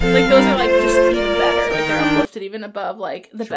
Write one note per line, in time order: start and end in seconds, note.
0.00 0.27 F3
0.00 0.54 C4
0.00 0.29 A4
0.00 0.56 F5
0.27 0.55 G3
0.27 0.57 A#4
0.54 1.13 A3
0.54 1.68 F4
0.54 1.13 C5
1.13 1.70 A#3
1.13 2.25 A#4
1.13 1.69 D5
1.70 2.25 D#3
1.70 1.97 D#4
1.70 2.25 G5
1.97 2.25 D4